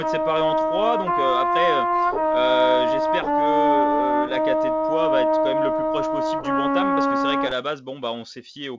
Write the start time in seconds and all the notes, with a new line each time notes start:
0.00 D#4
1.06 F4
2.14 D#4
3.24 D4
4.29 D#4
6.42 C#4